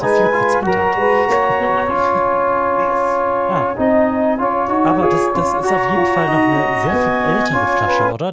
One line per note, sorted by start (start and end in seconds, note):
0.00 0.62 G#3
0.00 0.32 D#4
0.00 0.63 B4
0.00 0.63 G#5
0.32 0.62 F4
0.62 0.96 F#3
0.62 1.87 F#4
0.62 0.95 A#4
0.62 1.90 A#5
0.96 1.27 G#3
0.96 1.27 B4
1.27 1.58 A#3
1.27 3.77 C#5
1.58 1.87 B3
1.87 3.75 C#4
1.87 3.75 F4
1.87 5.65 G#5
3.75 4.39 C4
3.75 4.38 D#4
3.75 4.39 D#5
4.38 4.68 C#4
4.38 4.68 F4
4.38 6.26 C#5
4.68 4.99 D#4
4.68 4.99 F#4
5.00 5.32 F4
5.00 5.32 G#4
5.33 5.62 C#4
5.33 5.62 F4
5.62 5.93 F#4
5.62 7.50 F#4
5.62 6.87 A#5
5.95 6.26 F4
6.26 6.53 D#4
6.26 7.51 D#5
6.53 6.85 C#4
6.87 7.51 B3
6.87 8.12 G#5
7.51 8.12 C#4
7.51 8.12 F4
7.51 7.83 C#5
7.85 8.12 B4